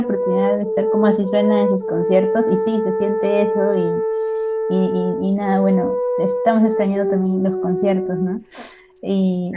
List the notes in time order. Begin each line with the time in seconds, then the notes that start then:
0.00 B4
0.62 A4
1.22 B4
1.80 A4
5.41 B4
6.59 A4
6.91 G4
7.20 F#4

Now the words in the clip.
oportunidad de estar como así suena en sus conciertos, y sí, se siente eso, y, y, nada, bueno, estamos extrañando también los conciertos, ¿no? Y